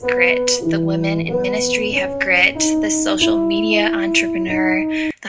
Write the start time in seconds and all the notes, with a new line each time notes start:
0.02 B3
0.62 E3
1.29 B3
1.92 C#4
2.55 D#4
3.20 E4
4.48 D#4